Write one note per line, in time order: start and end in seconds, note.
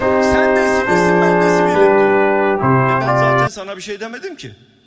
0.00 0.86 C4
0.00 0.86 D#4
0.00 0.86 G4
0.00 1.72 C5
0.86 1.73 F3
0.86 2.58 D4
0.86 1.73 G#4
1.73 2.60 G3
1.73 3.47 G4
1.73 2.60 B4
2.58 3.47 C3
2.58 3.02 E4
2.58 3.04 C5
3.05 3.47 F4
3.05 3.47 D5